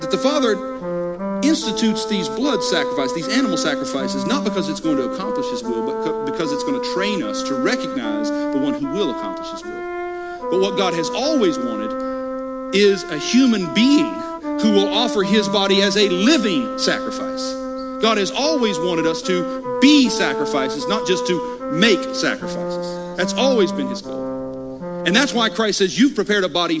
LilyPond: \new Staff \with { instrumentName = "bassoon" } { \time 4/4 \tempo 4 = 75 c'4 f8 g8 a4 b4 | c'4 g4 c'8 b8 a4 | b4 c'4 d'4 e'4 | f'4 b4 c'2 |
f'4 e'4 d'4 g4 | c'2. b4 | c'8 b8 a4 b4 c'4 | f4 g4 c4 f4 | }